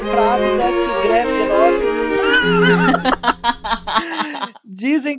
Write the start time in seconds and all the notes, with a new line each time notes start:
0.00 G#3 G#4 C5 D#5
0.34 F#4
0.60 A#3 F4 A#4 C#5
0.93 G4
1.06 F4
1.20 C4 D#4 C5
1.49 C#4 F4 G#4
1.79 A#3 D#4 A#4
2.08 D#4 G4
2.25 C#4
2.39 F3 C4 G#4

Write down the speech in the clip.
Právida que Grevderov. Dizem